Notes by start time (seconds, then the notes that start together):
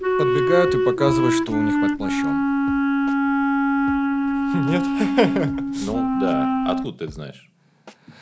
0.00 F#4
0.96 E4
1.48 D4
1.97 C#4
5.88 C4